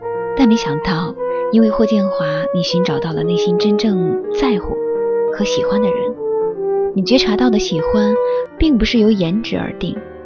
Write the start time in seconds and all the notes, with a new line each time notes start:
0.01 A#4
1.16 B4
1.56 C#5
2.69 B4
2.86 A#4
3.09 G#4
3.85 F#4
4.22 G#4
4.63 A#4
5.37 B4
6.16 A4
6.54 G4
6.93 F#4
7.69 B4